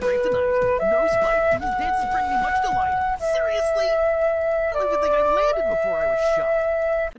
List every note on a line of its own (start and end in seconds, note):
0.00 0.79 B4
0.79 1.58 E5
1.59 3.17 F#5
3.19 4.74 E5
4.74 5.52 D5
5.52 7.10 E5